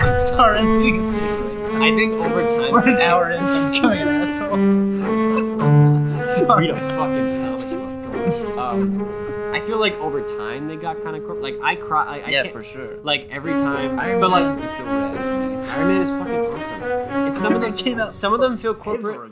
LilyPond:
\new Staff \with { instrumentName = "double bass" } { \time 4/4 \tempo 4 = 107 b4 a4 gis4 a4 | ais4 b4 cis'4 d'4 | g4 a4 d4 b4 | c'2~ c'8 ais8 gis8 g8 |
gis1~ | gis1 | cis'8 c'8 ais8 cis'8 dis'8 cis'8 c'4 | cis'4 ais8 dis'8 b8 cis'8 fis4 | }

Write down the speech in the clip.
Comic. sorry i'm being a dick right now I think over time we're an hour in so i'm becoming an asshole read a fucking comic book. go on Um, I feel like over time they got kind of cor- like I cry. I, I yeah can't, for sure Like every time, iron but man like is still rad to me Iron Man is fucking awesome, and some of them That came out Some of them feel corporate.